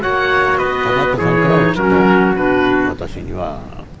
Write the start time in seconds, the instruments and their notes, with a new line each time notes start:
0.00 cello A#3, clarinet F#4, trumpet C#5, oboe F#5
0.57 cello B3, trumpet B4, oboe D#5
1.17 cello E3, clarinet E4, trumpet G#4, oboe C#5
1.46 clarinet D#4
1.75 cello F#3, clarinet C#4, trumpet F#4, oboe A#4
2.35 cello B2, clarinet D4, oboe B4